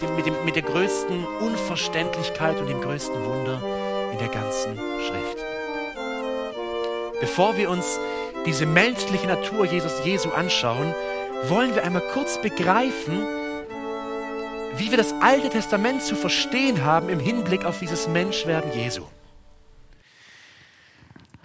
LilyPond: <<
  \new Staff \with { instrumentName = "violin" } { \time 4/4 \tempo 4 = 101 c''4 g'4 c''4 d''4~ | d''4 c''4 d''4 dis''4 | f''4 g''4 f''8 dis''8 d''4 | g''4 f''4 e''4 d''4 |
e''4 fis''4 g''4 e''4 | g''4 a''8 g''8 fis''4 e''4~ | e''4 fis''2.~ | fis''4 e''4.~ e''16 d''4~ d''16 | }
  \new Staff \with { instrumentName = "horn" } { \time 4/4 g'2 c''2 | b'4 g'4 b'4 c''4 | ais'2 c''4 ais'4~ | ais'4 a'4 g'8 a'8 b'4 |
c''2 d''4 c''4 | d''4 a'2.~ | a'1 | b'2 a'2 | }
  \new Staff \with { instrumentName = "saxophone" } { \time 4/4 dis'4 d'4 dis'4 gis'4 | g'8 f'8 dis'4 g'2 | f'4 dis'8 d'8 c'4 f'4 | cis'4 d'4 e'8 f'8 g'4~ |
g'4 a'4 g'2~ | g'8 f'8 e'4 d'4 cis'4~ | cis'4 d'2.~ | d'2 cis'4 fis'4 | }
  \new Staff \with { instrumentName = "bassoon" } { \time 4/4 c'4 ais4 gis8 g8 f4 | g4 c4 g4 c'4 | d'4 dis'4 a4 ais4~ | ais4 b4 c'4 g4 |
c'4 b8 a8 b4 c'4 | b4 cis'4 d'4 a4~ | a4 d2 d'8 cis'8 | b8 a8 g4 a4 d4 | }
>>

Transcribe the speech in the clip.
dem, mit, dem, mit der größten Unverständlichkeit und dem größten Wunder in der ganzen Schrift. Bevor wir uns diese menschliche Natur Jesus, Jesu anschauen, wollen wir einmal kurz begreifen, wie wir das Alte Testament zu verstehen haben im Hinblick auf dieses Menschwerden Jesu.